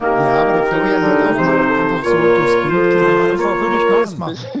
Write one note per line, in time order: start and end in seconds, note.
0.00 1.00 D#3
0.00 0.66 A#3
0.00 1.66 G4
0.00 1.37 A#4
0.68 2.02 D#4
1.00 1.34 D3
1.36 2.03 C3
1.36 2.02 C5
1.66 2.00 A4
2.02 2.70 A#2
2.02 4.04 F4
2.02 2.70 A#4
2.02 2.69 C#5
2.69 3.37 F3
2.69 3.38 A4
2.69 3.36 C5
3.37 4.04 A#3
3.37 4.04 A#4
3.37 4.04 C#5